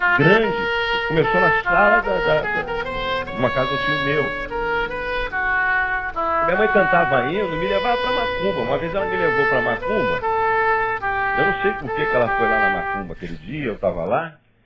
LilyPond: \new Staff \with { instrumentName = "oboe" } { \time 4/4 \tempo 4 = 147 f'8 a'8 ais'2 a'4 | f'4 ais'4 gis'8 ais'8 c''4 | cis''2. ais'4 | b'4 fis'2 e'4 |
fis'2 b'2~ | b'2 a'2 | b'4 a'2 g'4~ | g'4 a'4 g'2 | }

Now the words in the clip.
Grande. Começou na sala da, da, da uma casa de um tio meu. Minha mãe cantava hino, me levava para Macumba. Uma vez ela me levou para Macumba. Eu não sei por que, que ela foi lá na Macumba aquele dia, eu estava lá.